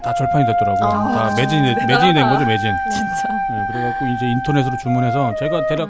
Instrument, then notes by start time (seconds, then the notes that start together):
flute
0.00 F5
0.98 G5
4.84 F5
5.30 D#5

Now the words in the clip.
다 절판이 됐더라고요. 아, 다 매진이 매진이 된 거죠 매진. 네. 진짜. 네, 그래갖고 이제 인터넷으로 주문해서 제가 대략